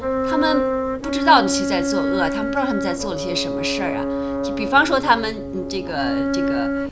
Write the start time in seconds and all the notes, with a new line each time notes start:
0.00 C4
1.01 C#4
2.97 C#3
5.93 C#4